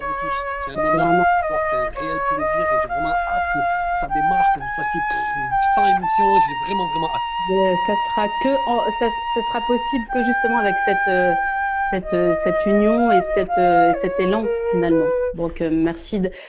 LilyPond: \new Staff \with { instrumentName = "flute" } { \time 4/4 \tempo 4 = 125 cis''4. dis''8 f''4 dis''4 | cis''4 dis''4 f''2~ | f''8 g''4 gis''2 g''8~ | g''8 a''4 ais''2~ ais''8~ |
ais''1~ | ais''4 g''2.~ | g''4 dis''2 f''8 dis''8 | f''4 cis''4 ais'4 b'4 | }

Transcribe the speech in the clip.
vous tous. C'est un honneur, vraiment. c'est un réel plaisir et j'ai vraiment hâte que ça démarre, que vous fassiez pff, 100 émissions. J'ai vraiment, vraiment hâte. Euh, ça sera que, en- ça, ça sera possible que justement avec cette, euh, cette, euh, cette union et cette, et cet élan finalement. Donc merci, de,